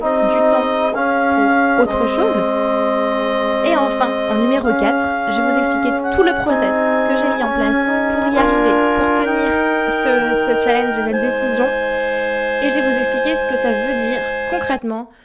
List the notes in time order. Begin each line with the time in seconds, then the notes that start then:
0.00 C4 D#4 G#4 D#5
0.93 C#4 F5
1.85 G#3 C4 D#5
4.62 C#4 F5
6.02 F#5
6.47 C4 D#4 G#5
7.40 C#4
7.86 D#4
8.33 D4 F4 A#4
9.24 D#4 G5
10.18 D#3
11.10 G#3 C5 G#5